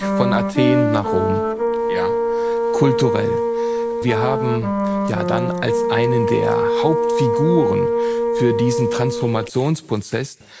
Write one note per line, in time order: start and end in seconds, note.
0.00 0.52 G3
0.54 1.03 D4
1.03 1.55 A3
1.57 4.06 A#3
4.06 4.58 A3
4.61 5.12 G3
5.12 5.65 F3
5.65 9.46 A#3